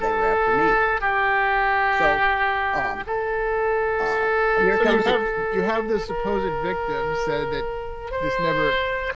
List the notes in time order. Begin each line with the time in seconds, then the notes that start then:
0.00 A4
1.00 G4
3.06 A4
6.07 A#4
8.11 C5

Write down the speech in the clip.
They were after me. So um uh here so you have you have the supposed victim said that this never